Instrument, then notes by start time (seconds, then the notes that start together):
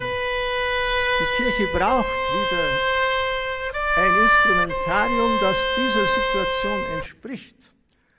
oboe
0.00 B4
1.86 C5
3.73 D5
4.68 C5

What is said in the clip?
mehr. Die Kirche braucht wieder ein Instrumentarium, das dieser Situation entspricht.